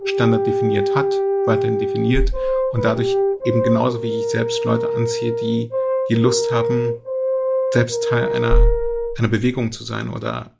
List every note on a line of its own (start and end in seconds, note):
0.00 2.30 G4
2.32 2.75 C5
2.75 2.94 B4
2.94 3.38 G4
3.40 3.84 C5
3.85 5.70 A#4
5.70 6.12 C5
6.12 6.99 A#4
7.04 7.89 C5
7.89 9.21 A#4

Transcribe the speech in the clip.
Standard definiert hat, weiterhin definiert und dadurch eben genauso wie ich selbst Leute anziehe, die, die Lust haben, selbst Teil einer, einer Bewegung zu sein oder